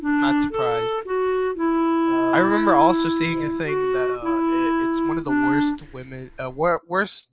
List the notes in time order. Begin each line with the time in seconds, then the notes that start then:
0.00 D4
0.50 A4
1.05 F#4
1.55 E4
3.64 F#4
4.22 E4
5.23 D4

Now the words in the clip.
not surprised. Um, I remember also seeing yeah. a thing that uh, it, it's one of the worst women, uh, wor- worst.